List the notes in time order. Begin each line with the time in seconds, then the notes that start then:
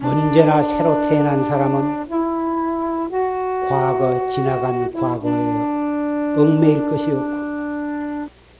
0.00 D4
2.07 E4
3.09 F#4
4.90 E4
5.18 D4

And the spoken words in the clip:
언제나 새로 태어난 사람은 과거, 지나간 과거에 얽매일 것이 없고,